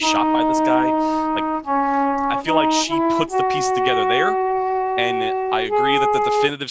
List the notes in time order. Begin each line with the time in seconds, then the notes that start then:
0.00 D#4
1.61 C#4
2.44 D#4
2.86 E4
3.27 F#4
5.68 G#4